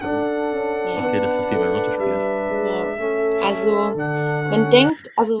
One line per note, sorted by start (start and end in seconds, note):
0.00 0.51 D4
0.00 2.98 D4
0.00 0.98 A4
0.00 1.97 F#5
0.51 0.99 C#4
0.99 1.48 B3
0.99 2.97 B4
1.52 1.98 A3
1.98 2.47 G3
1.98 3.95 E5
2.48 2.98 G#3
2.98 3.94 A3
2.98 3.96 C#4
2.98 4.90 A4
3.94 4.90 D3
3.94 4.45 D4
3.94 4.90 F#5
4.47 4.90 C#4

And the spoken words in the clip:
Oh. Ja. Okay, das ist fast wie beim Lotto spielen. Ja, also man denkt, also.